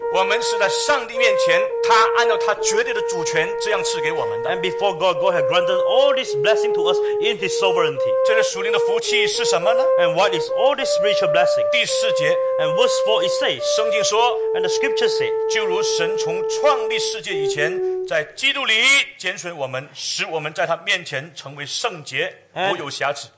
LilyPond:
\new Staff \with { instrumentName = "horn" } { \time 4/4 \tempo 4 = 106 ais'2 c''4 ais'4~ | ais'8 a'8 ais'2.~ | ais'4 c''2 gis'4~ | gis'4 ais'4 c''4 ais'4 |
gis'8 ais'8 c''4 ais'8 c''8 d''4~ | d''4 c''2. | d''4 a'2.~ | a'2~ a'8 g'8 fis'4 | }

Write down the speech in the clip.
我们是在上帝面前，他按照他绝对的主权这样赐给我们的。And before God, God has granted all this blessing to us in His sovereignty. 这 个属灵的福气是什么呢？And what is all this spiritual blessing? 第四节，And verse 4 it says, 圣经说，and the scripture said, 就如神从创立世界以前，在基督里 拣选我们，使我们在他面前成为圣洁，哎无有瑕疵。